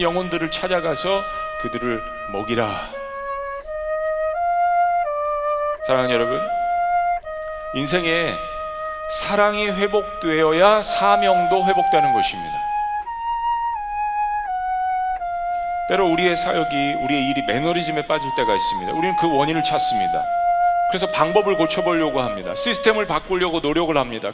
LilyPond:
\new Staff \with { instrumentName = "flute" } { \time 4/4 \tempo 4 = 83 dis''1 | cis''4 dis''4 f''4 d''4 | dis''4 f''4 dis''2~ | dis''2. f''4 |
g''4 gis''4 ais''4 gis''4 | fis''4 f''2.~ | f''4 ais''4 gis''4 fis''4 | f''4 dis''2 cis''4 | }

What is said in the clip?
영혼들을 찾아가서 그들을 먹이라. 사랑하는 여러분, 인생에 사랑이 회복되어야 사명도 회복되는 것입니다. 때로 우리의 사역이, 우리의 일이 매너리즘에 빠질 때가 있습니다. 우리는 그 원인을 찾습니다. 그래서 방법을 고쳐보려고 합니다. 시스템을 바꾸려고 노력을 합니다.